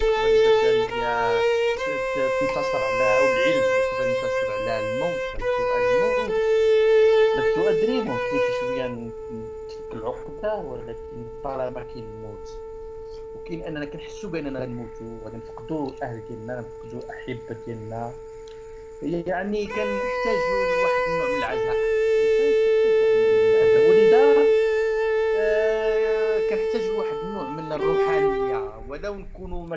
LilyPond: \new Staff \with { instrumentName = "violin" } { \time 4/4 \tempo 4 = 67 a'4 ais'4 c''2~ | c''2 b'4 a'4~ | a'4 b'4 a'2~ | a'1~ |
a'1~ | a'2 b'2 | a'1~ | a'2. g'4 | }